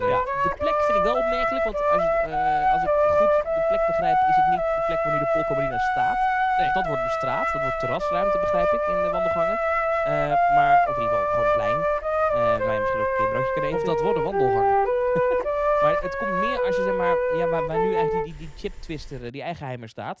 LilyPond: \new Staff \with { instrumentName = "flute" } { \time 4/4 \tempo 4 = 105 b'8 cis''8 d''4 e''4 d''8 e''8 | fis''4 d''4 e''4 fis''4 | e''2 fis''2 | e''2 d''2 |
e''2 f''4 d''4~ | d''4 dis''8 d''8 c''2 | ais'4 g'4 b'4 d''4 | cis''4 b'2 a'4 | }